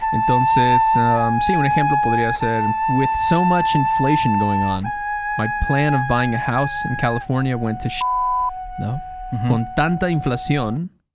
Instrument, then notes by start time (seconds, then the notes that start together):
flute
0.00 A5
1.17 G#5
2.38 A5
4.83 G#5
7.23 F#5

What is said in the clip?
Entonces, um, sí, un ejemplo podría ser, with so much inflation going on, my plan of buying a house in California went to shit, ¿no? Con tanta inflación,